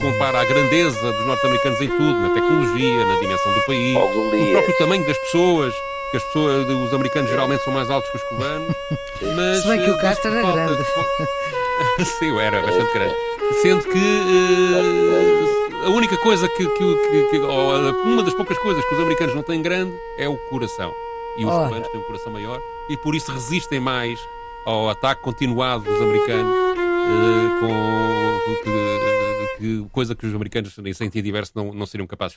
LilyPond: \new Staff \with { instrumentName = "violin" } { \time 4/4 \tempo 4 = 65 c''4 cis''4 f'4 ais'8 cis''8 | c''2 cis''2~ | cis''2 dis''4 cis''4~ | cis''8 b'8 ais'4. gis'8 fis'4 |
gis'4 ais'4 gis'4 fis'4 | b'4 ais'2.~ | ais'1 | gis'8 fis'8 f'4 ais'4 c''4 | }